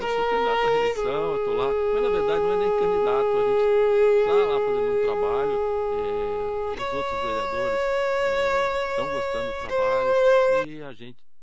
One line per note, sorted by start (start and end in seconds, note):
0.00 0.95 A#4
0.95 6.76 G#4
6.78 9.68 C#5
9.69 10.65 C5